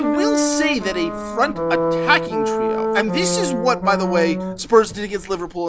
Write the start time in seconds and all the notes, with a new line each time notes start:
0.00 D4
0.79 G#3
1.53 E3
2.29 A3
3.06 F3
3.80 F#3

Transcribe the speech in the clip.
will say that a front attacking trio, and this is what, by the way, Spurs did against Liverpool